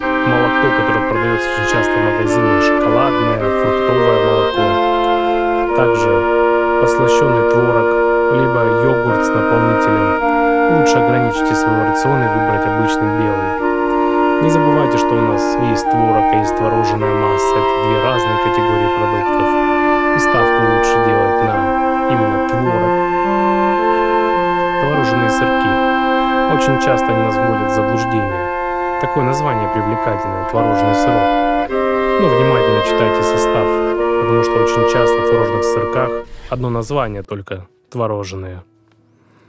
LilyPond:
<<
  \new Staff \with { instrumentName = "flute" } { \time 4/4 \tempo 4 = 53 c''2 d''4 dis''4 | f''4 d''2. | dis''4 f''4 g''4. gis''8 | ais''4. gis''8 g''8 gis''8 ais''4 |
a''2 g''2 | a''2 g''2~ | g''4 a''2 f''4 | dis''2 d''2 | }
  \new Staff \with { instrumentName = "oboe" } { \time 4/4 g'4 gis'4 a'8 b'8 c''4~ | c''4 ais'2.~ | ais'1~ | ais'2. c''4~ |
c''4 d''2 c''4~ | c''1~ | c''2. b'4 | c''2 ais'2 | }
  \new Staff \with { instrumentName = "clarinet" } { \time 4/4 dis'4 f'2 g'4 | f'1 | dis'4 d'4 dis'2 | f'2 dis'8 f'8 g'4 |
f'2. e'4 | f'2 e'2~ | e'4 f'2. | g'4 f'2. | }
  \new Staff \with { instrumentName = "bassoon" } { \time 4/4 c'4 f'8 dis'8 d'4 c'8 ais8 | a4 ais2. | c'4 ais4 dis'2 | d'2 dis'4 e'4 |
f'4 d'4 ais4 c'4 | f8 g8 a8 f8 c'2~ | c'4 f'4 e'4 d'4 | c'8 ais8 a4 ais2 | }
>>